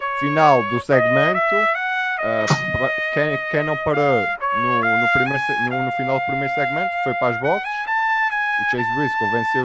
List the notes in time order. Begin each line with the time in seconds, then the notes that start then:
0.00 C#5
0.91 D#5
1.34 E5
1.74 F#5
2.18 D#5
3.92 F5
4.40 C#5
4.82 F5
5.26 G#5
5.71 F5
7.44 F#5
7.64 G#5
7.87 A5
8.31 G#5
8.77 A5